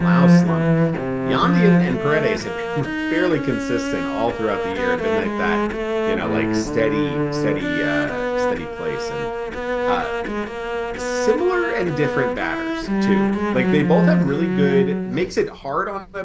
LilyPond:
\new Staff \with { instrumentName = "cello" } { \time 4/4 \tempo 4 = 126 f4 e4 c4 f4 | a4 ais4 dis'4 cis'4~ | cis'4 ais4 b8 a8 gis4 | a4 a,4 d2 |
d'4 b4 ais2 | b4 ais8 gis8 ais4 b4 | ais4 b4 e'4 g4 | gis8 fis8 f4 fis2 | }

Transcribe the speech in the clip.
Lowe slump. Yandy and, and Paredes have been like fairly consistent all throughout the year and been like that, you know, like steady, steady, uh, steady place. And uh similar and different batters too. Like they both have really good makes it hard on the